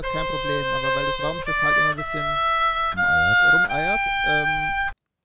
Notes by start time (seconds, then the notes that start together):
0.03 C5
1.45 D5
1.97 E5
2.96 F5
3.68 G5